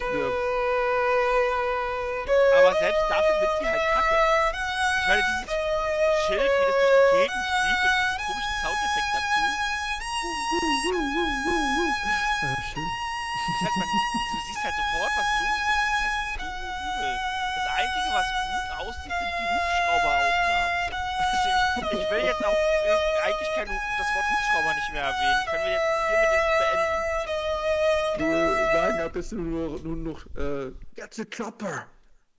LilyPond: \new Staff \with { instrumentName = "violin" } { \time 4/4 \tempo 4 = 66 b'2~ b'8 cis''8 dis''4 | e''4 fis''4 dis''4 cis''4 | fis''4 gis''2 ais''4 | gis''2 ais''2 |
gis''2 fis''2~ | fis''4 f''2 fis''4 | dis''2 gis''4. fis''8 | e''2 dis''4 e''4 | }